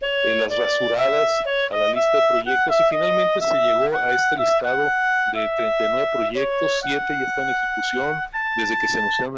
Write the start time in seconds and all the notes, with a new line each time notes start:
0.01 C#5
0.49 D5
0.96 E5
1.45 C#5
1.71 D#5
1.94 E5
2.45 F#5
2.69 E5
2.91 D#5
3.39 E5
3.92 F#5
4.37 E5
4.63 F#5
5.34 E5
6.34 C#5
6.82 F#5
8.32 A5